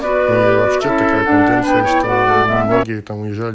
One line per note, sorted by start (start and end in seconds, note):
0.00 0.81 B3
0.00 0.42 F#4
0.00 0.81 B4
0.00 0.79 D5
0.42 0.62 G4
0.62 0.83 F#4
0.79 1.24 C#4
0.79 1.25 E4
0.79 1.62 A4
0.79 1.20 E5
1.24 1.84 D4
1.24 1.65 D4
1.24 1.64 F#5
1.62 2.26 B3
1.62 1.82 B4
1.62 2.06 G5
1.84 2.05 E4
1.84 2.02 C#5
2.02 2.46 F#4
2.02 2.63 D5
2.02 2.47 F#5
2.27 2.47 A3
2.46 2.67 G#3
2.46 2.66 B3
2.46 2.84 E5
2.66 2.84 A#3
2.66 2.84 C#4
2.66 2.84 C#5